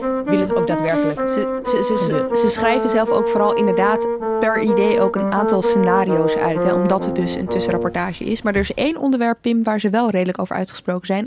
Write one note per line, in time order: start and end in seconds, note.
0.00 0.23 C4
0.25 0.48 D4
0.48 0.67 A#3
0.67 0.91 D#4
0.91 1.14 D4
1.16 1.62 C4
1.63 2.10 B3
2.11 2.29 C4
2.29 2.52 A#3
2.55 3.02 A3
3.05 4.19 A#3
4.19 4.65 A3
4.65 5.12 A#3
5.15 5.34 G3
5.34 5.57 A3
5.61 6.06 A#3
6.06 6.52 D#3
6.53 6.97 F3
6.97 7.43 F2
7.46 7.93 A#2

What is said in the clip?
Wil het ook daadwerkelijk ze, ze, ze, ze, ze schrijven zelf ook vooral inderdaad per idee ook een aantal scenario's uit. Hè, omdat het dus een tussenrapportage is. Maar er is één onderwerp, Pim, waar ze wel redelijk over uitgesproken zijn.